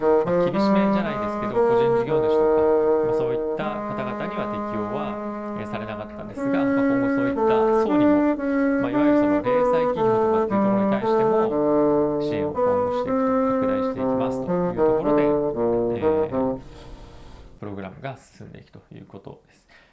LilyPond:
\new Staff \with { instrumentName = "bassoon" } { \time 4/4 \tempo 4 = 116 dis8 f8 g4 gis4 ais4 | dis2. gis4~ | gis1~ | gis16 cis'2 a4 d'8.~ |
d'16 cis'4 d'4 b4 a8.~ | a16 g4 a4 d4.~ d16~ | d16 b4 c'4.~ c'16 c4 | f8 dis8 d4 ais,4 dis8 c8 | }